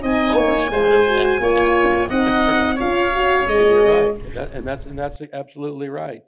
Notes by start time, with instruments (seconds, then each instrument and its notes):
0.00 tuba C4, horn D#4, oboe D#5, violin G#5
0.36 tuba A#3, oboe C#5
0.70 tuba G#3, horn G#4, oboe C5
1.06 horn F#4
1.39 tuba A#3, horn F4, oboe C#5
2.08 tuba C4, horn D#4, oboe D#5, violin F#5
2.75 tuba C#4, horn F4, oboe C#5, violin F5
3.12 horn F#4
3.46 tuba G#3, horn G#4, violin D#5